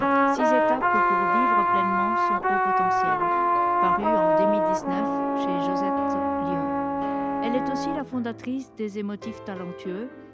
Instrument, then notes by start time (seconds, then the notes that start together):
trombone
0.00 C#4
0.38 D#4
0.81 F4
2.43 F#4
3.19 F4
4.03 D#4
4.81 C#4